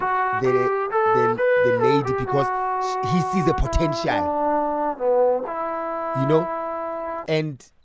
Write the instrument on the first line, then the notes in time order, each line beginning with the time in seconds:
trombone
0.00 F#4
0.45 G4
0.90 A4
1.37 B4
1.79 A4
2.04 G4
2.27 F#4
3.63 E4
4.08 D4
4.97 B3
5.46 E4